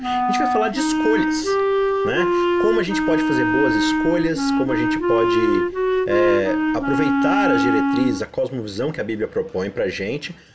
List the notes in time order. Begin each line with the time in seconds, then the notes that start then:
0.00 B3
0.72 D#4
1.43 G4
2.13 F4
2.86 D#4
4.33 C#4
4.65 D#4
4.99 F4
5.71 F#4
6.07 F4
6.42 D#4
6.79 C#4